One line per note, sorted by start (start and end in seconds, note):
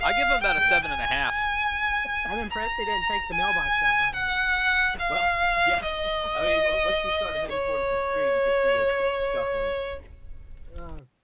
0.00 0.41 F5
0.41 0.82 G5
0.82 2.49 G#5
2.50 3.31 A#5
3.31 4.12 G#5
4.12 4.96 F#5
4.98 5.81 F5
5.81 7.48 D#5
7.49 9.99 C#5